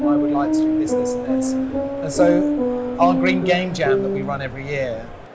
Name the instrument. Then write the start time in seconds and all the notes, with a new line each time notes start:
tuba
0.00 D4
0.42 D#4
0.88 B3
1.26 C4
1.72 C#4
2.17 D4
2.57 B3
2.99 C4
3.40 F#3
3.84 G3